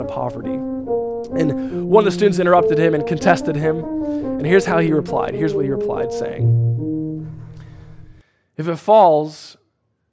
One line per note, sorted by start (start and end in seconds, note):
0.00 0.42 C#4
0.43 0.85 C4
0.86 1.28 A#3
1.31 1.70 C4
1.70 2.54 F3
2.57 2.97 A3
2.97 3.18 A#3
3.20 3.40 C4
3.40 3.61 D4
3.62 3.81 A#3
3.81 4.00 D#4
4.00 4.22 D4
4.23 4.44 C4
4.45 4.65 A#3
4.65 4.86 G#3
4.86 5.07 F3
5.08 5.29 A#3
5.32 5.49 G#3
5.49 5.71 G3
5.71 5.92 G#3
5.95 6.37 A#3
6.38 6.77 A#2
6.77 7.19 D#3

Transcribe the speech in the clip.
of poverty. And one of the students interrupted him and contested him. And here's how he replied. Here's what he replied, saying, If it falls,